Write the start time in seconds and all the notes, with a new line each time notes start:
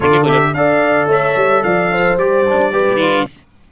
0.00 D3 F4 A4 D5
0.27 G4 E5
0.53 D4 A4 D5 F5
1.06 A3 C#5 E5
1.36 G3
1.63 F3 D5 F5
1.92 C5
2.16 G3 G4 D5
2.48 D4
2.71 G4 B4
3.00 F4